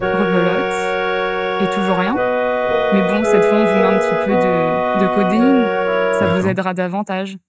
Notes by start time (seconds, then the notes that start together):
0.00 F#3 F#4 A#4 C#5
2.13 B3 B4 D#5
2.68 A#3
3.20 G#3 G#4 E5
3.75 A#3
4.28 B3 F#4 D#5
5.35 F#3 A#4 C#5
5.86 E4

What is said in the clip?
Rebelote. Et toujours rien. Mais bon, cette fois, on vous met un petit peu de, de codéine. Ça vous aidera davantage.